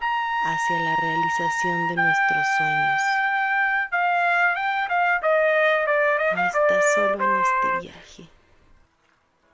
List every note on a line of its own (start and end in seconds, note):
0.00 1.95 A#5
1.95 3.91 G5
3.91 4.55 F5
4.55 4.88 G5
4.89 5.21 F5
5.22 5.86 D#5
5.86 6.18 D5
6.18 6.34 D#5
6.36 6.52 F5
6.53 7.19 D5
7.19 7.84 C5